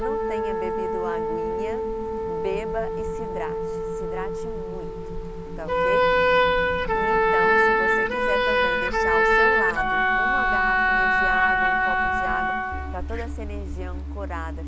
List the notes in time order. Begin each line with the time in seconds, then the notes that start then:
0.00 A4
5.67 B4
6.88 A4
8.09 B4
8.92 A4
9.74 F#4